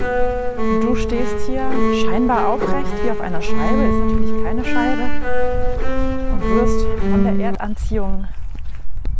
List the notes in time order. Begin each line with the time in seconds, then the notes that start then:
0.00 B3
0.57 A3
1.13 G#3
1.73 A3
2.32 G#3
2.63 F#3
2.88 G#3
3.47 A3
4.64 D4
5.21 B3
5.82 C4
6.41 A3
7.00 G3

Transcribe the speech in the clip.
Und du stehst hier scheinbar aufrecht wie auf einer Scheibe, ist natürlich keine Scheibe, und wirst von der Erdanziehung